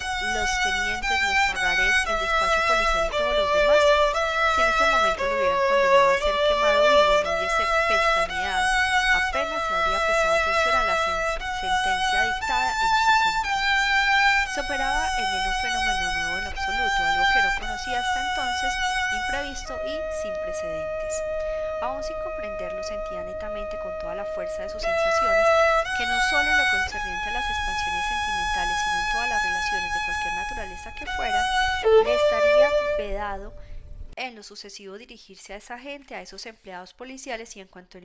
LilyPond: \new Staff \with { instrumentName = "violin" } { \time 4/4 \tempo 4 = 58 fis''4 g''8 fis''8 e''4 d''4 | e''4 cis''4 d''4 e''4 | fis''4 e''2 fis''4 | a''4 g''4 fis''2 |
g''4 fis''2 dis''4~ | dis''1 | e''4 fis''4 gis''2~ | gis''2 fis''8. a'16 d''4 | }